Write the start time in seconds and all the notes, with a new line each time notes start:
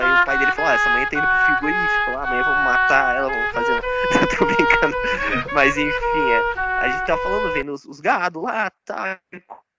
0.00 F4
0.27 F#4
0.56 G#4
1.14 F#4
1.61 G#4
2.23 F#4
3.27 G#4
3.53 A#4
3.82 B4
4.37 A#4
4.91 B4
5.17 C#5
5.30 D#5
5.47 C#5
5.75 B4
6.00 A#4
6.55 F#4
7.09 B4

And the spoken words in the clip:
Aí o pai dele falou: ah, essa manhã tá indo pro frigorífico lá, amanhã vamos matar ela, vamos fazer um. Tô brincando. Mas enfim, é. A gente tava falando, vendo os, os gados lá, tá.